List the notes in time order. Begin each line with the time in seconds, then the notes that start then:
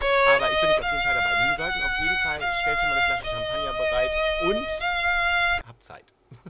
0.01 C#5
0.39 D#5
0.81 F5
1.58 F#5
2.40 F5
3.23 D#5
4.80 F5